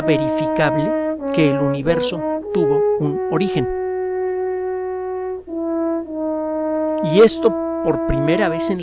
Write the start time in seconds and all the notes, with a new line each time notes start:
0.00 D#4
1.18 C#4
1.84 B3
2.10 D#4
2.41 G#4
3.00 F#4
5.47 E4
6.04 D#4
7.25 E4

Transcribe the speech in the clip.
verificable, que el universo tuvo un origen. Y esto por primera vez en